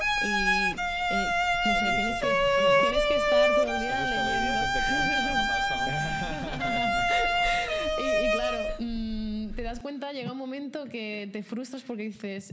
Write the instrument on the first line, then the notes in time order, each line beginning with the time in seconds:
violin
0.00 G#5
0.76 F5
2.22 C#5
2.92 D5
3.67 G5
6.59 F5
7.68 D#5